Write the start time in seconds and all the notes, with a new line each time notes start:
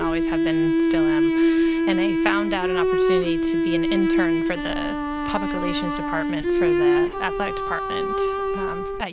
0.00 E4
2.58 F#4
3.24 E4
4.54 D4
6.43 F4
7.13 G4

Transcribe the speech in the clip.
always have been, still am, and I found out an opportunity to be an intern for the public relations department for the athletic department um, at